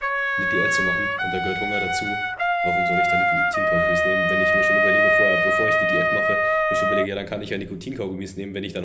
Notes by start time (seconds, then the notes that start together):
0.01 C#5
1.18 F#5
2.39 F5
3.53 D#5